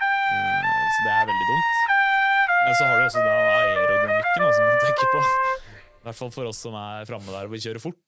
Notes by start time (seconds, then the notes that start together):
0.00 G5
0.62 A5
1.27 A#5
1.88 G5
2.48 F5
3.14 D#5
3.75 D5
4.07 D#5
4.23 F5
4.38 D5
4.97 C5